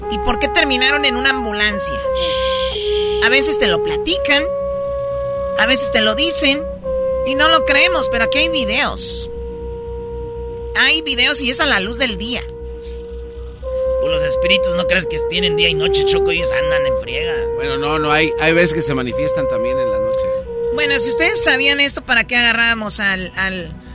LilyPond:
\new Staff \with { instrumentName = "horn" } { \time 4/4 \tempo 4 = 88 gis'2~ gis'8 cis''8 c''4 | gis'2 cis''2~ | cis''2 c''2~ | c''4 ais'2.~ |
ais'1 | c''2 ais'8 gis'8 g'4 | c''4 ais'2. | c''2 ais'2 | }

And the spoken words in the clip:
¿Y por qué terminaron en una ambulancia? A veces te lo platican, a veces te lo dicen y no lo creemos, pero aquí hay videos. Hay videos y es a la luz del día. Pues los espíritus no crees que tienen día y noche, Choco, ellos andan en friega. Bueno, no, no, hay, hay veces que se manifiestan también en la noche. Bueno, si ustedes sabían esto, ¿para qué agarramos al, al,